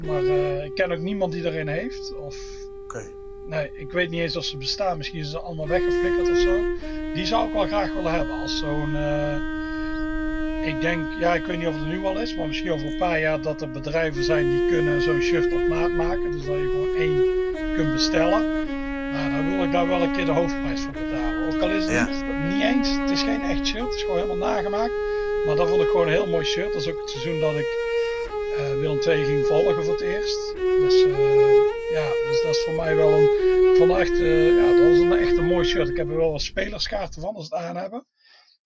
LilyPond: \new Staff \with { instrumentName = "viola" } { \time 4/4 \tempo 4 = 53 fis'8 g'2.~ g'8~ | g'4 f'4 dis'2~ | dis'1~ | dis'8 f'2 fis'4 dis'8~ |
dis'8 cis'2 dis'4 cis'8~ | cis'4 gis'2. | ais'4 gis'2 fis'8 gis'8 | ais'4 gis'8 fis'8 f'2 | }